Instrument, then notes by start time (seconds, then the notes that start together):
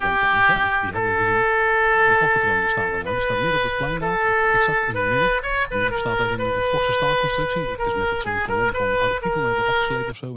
oboe
0.00 G4
0.94 A4
3.05 B4
4.01 A4
4.94 B4
5.42 C#5
5.71 B4
5.90 A#4
6.38 B4
7.78 A#4
8.24 G#4
8.48 A#4
8.73 B4
9.21 A#4